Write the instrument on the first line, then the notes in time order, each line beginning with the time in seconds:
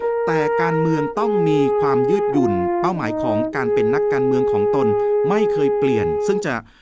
horn
0.00 A#4
1.16 G#4
2.33 F4
2.94 D#4
3.52 G#4